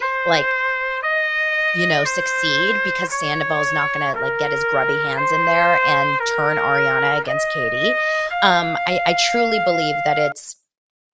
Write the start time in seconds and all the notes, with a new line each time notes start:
0.00 C5
1.02 D#5
2.05 C5
3.10 C#5
4.14 A#4
5.16 C5
6.20 A#4
7.26 D#5
8.30 F5